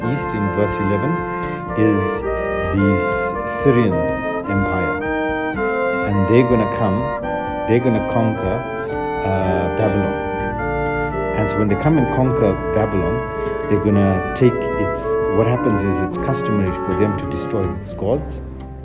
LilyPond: <<
  \new Staff \with { instrumentName = "trumpet" } { \time 4/4 \tempo 4 = 108 c''2. d''4 | dis''4 f''4 d''4 dis''4 | f''4 g''4 f''4 ais''4~ | ais''4 g''2. |
fis''4 g''2 f''4 | e''4 f''8 g''8 cis''2~ | cis''4 d''4 e''4 cis''4 | b'4 cis''4 a'4 gis'4 | }
  \new Staff \with { instrumentName = "horn" } { \time 4/4 a'2. ais'4~ | ais'4 c''4 ais'4. a'8 | ais'2 c''4 d''4~ | d''2 c''4 ais'8 a'8~ |
a'4 ais'2 a'4 | ais'4 a'8 g'8 a'2~ | a'2 b'4 a'4 | gis'8 fis'8 gis'4 fis'4 f'4 | }
  \new Staff \with { instrumentName = "trombone" } { \time 4/4 f'1 | g'4 f'2 dis'4 | f'4 dis'4 c'4 f'4~ | f'4 d'4 dis'4 e'4 |
d'1~ | d'4 cis'8 d'8 e'2~ | e'4 fis'4 e'2 | f'8 fis'8 cis'2. | }
  \new Staff \with { instrumentName = "tuba" } { \time 4/4 f2. ais8 a8 | g4 a4 ais4 c'4 | d'4 dis'4 a4 ais4~ | ais4 b4 c'4 cis'4 |
d'4 g2 d4 | g4 a8 ais8 a2 | gis4 fis4 gis4 a4 | d'4 f4 fis4 cis4 | }
>>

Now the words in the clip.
east in verse 11 is the Syrian Empire. And they're going to come, they're going to conquer uh, Babylon. And so when they come and conquer Babylon, they're going to take its, what happens is it's customary for them to destroy its gods